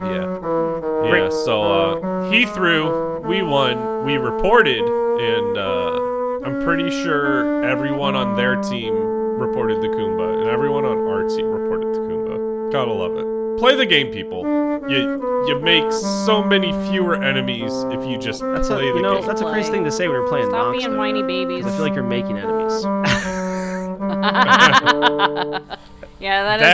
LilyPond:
\new Staff \with { instrumentName = "bassoon" } { \time 4/4 \tempo 4 = 75 fis8 e8 dis4 e8 fis8 gis8 e8 | a2 ais4 b4 | cis'4 d'4 g4 a4~ | a1~ |
a2 d'8 cis'8 b8 a8 | g2 c4 c'8 b8 | a4 b4 c'4 g4 | a8 g8 fis4 g4 d4 | }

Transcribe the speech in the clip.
yeah. Hmm. Yeah, Great. so uh he threw, we won, we reported, and uh I'm pretty sure everyone on their team reported the Kumba, and everyone on our team reported the Kumba. Gotta love it. Play the game, people. You you make so many fewer enemies if you just that's play a the you know game. that's a crazy thing to say when you're playing Stop Nox. being whiny babies. Because I feel like you're making enemies. yeah, that That-